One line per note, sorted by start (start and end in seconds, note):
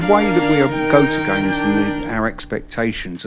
0.00 0.68 A#3
0.00 0.69 D4
0.00 2.13 A#4
0.00 0.71 F5
0.68 2.09 D#3
0.68 1.39 D#4
0.68 2.12 G5
1.42 2.12 D4